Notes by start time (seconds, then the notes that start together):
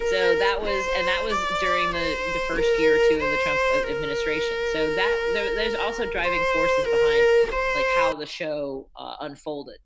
0.00 A#4
0.66 C5
1.30 D5
1.92 C5
2.57 A#4
3.20 C5
3.83 A#4
6.23 C5
6.85 A#4
7.51 C5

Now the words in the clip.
so that was and that was during the the first year or two of the Trump administration. So that there, there's also driving forces behind like how the show uh, unfolded.